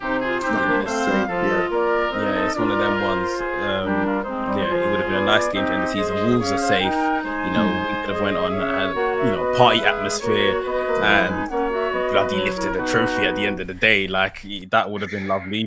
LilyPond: <<
  \new Staff \with { instrumentName = "flute" } { \time 4/4 \tempo 4 = 141 c''2 f''4. dis''8 | d''4 dis''4 d''4 c''4~ | c''4 ais'4 c''2 | d''4 dis''2 f''4 |
g''4 gis''2 dis''4 | e''4 fis''8 e''8 dis''4 e''4 | cis''4 dis''4 e''8 gis''8 fis''8 e''8 | dis''4 cis''4 b'2 | }
  \new Staff \with { instrumentName = "oboe" } { \time 4/4 g'8 gis'8 g'4 c''4 a'4 | ais'4. a'8 ais'2 | gis'4 g'8 f'8 dis'4 gis'4~ | gis'4 g'4 c''4 cis''8 c''8 |
ais'4 c''2. | cis''2 b'2 | cis''4 b'2 cis''4~ | cis''8 b'4 ais'8 fis'2 | }
  \new Staff \with { instrumentName = "clarinet" } { \time 4/4 dis'8 f'8 dis'8 d'8 c'4 f'4~ | f'4 dis'4 f'2~ | f'4 d'4 c'4 f'4~ | f'4 dis'4 gis'2 |
dis'2. gis'4~ | gis'4 fis'2 gis'4 | fis'2 e'8 dis'8 cis'8 fis'8~ | fis'4. e'8 dis'2 | }
  \new Staff \with { instrumentName = "bassoon" } { \time 4/4 c4 c'8 ais8 a8 g8 f4 | ais4 c'4 d'8 dis'8 f'4~ | f'4 g4 gis8 g8 f4 | b4 c'4 gis4 cis'4 |
dis'4 gis2. | cis'4 ais4 b4 gis4 | ais4 b8 ais8 gis4 ais4 | b4 fis4 b,2 | }
>>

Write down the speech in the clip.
Nothing yeah. more to say. Yeah. Yeah, it's one of them ones. Um, yeah, it would have been a nice game to end the season. Wolves are safe. You know, mm. we could have went on had you know party atmosphere and bloody lifted a trophy at the end of the day. Like that would have been lovely.